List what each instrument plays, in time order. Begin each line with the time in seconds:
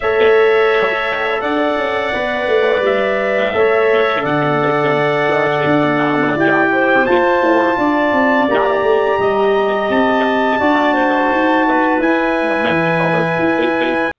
0.00 tuba A3, trombone A4, clarinet C#5, trumpet E5
1.41 tuba D4, clarinet D5, trumpet F#5
1.77 tuba C#4
2.13 tuba B3, trombone B4
2.47 tuba A3
2.80 tuba G3, trumpet E5
3.53 tuba A3, trombone A4, clarinet C#5
4.22 tuba D3, clarinet D5, trumpet F#5
5.64 tuba D4
6.35 tuba E4, trombone G4, trumpet G5
6.72 clarinet C5
7.05 tuba F4, trombone F4, trumpet A5
7.41 tuba E4
7.77 tuba D4, clarinet D5
8.12 tuba C4
8.48 tuba A#3, trombone G4, trumpet A#5
8.82 tuba A3
9.19 tuba G3, clarinet D#5
9.89 tuba C4, trumpet A5
10.59 tuba D4, trombone F#4, clarinet D5
10.94 clarinet C5
11.30 tuba D#4
11.67 clarinet B4
11.99 trombone E4, tuba E4, trumpet G#5
12.67 tuba E3
13.38 tuba E4